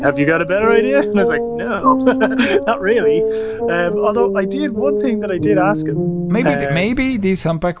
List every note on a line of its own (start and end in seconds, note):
0.00 0.59 C#4
0.61 1.17 G#3
1.17 1.76 A#3
1.82 2.40 C4
2.40 2.99 C#4
2.99 3.59 A3
3.59 3.87 A#3
3.87 4.15 G#3
4.15 4.74 G3
4.74 5.34 G#3
5.39 5.94 D#3
5.94 6.54 F3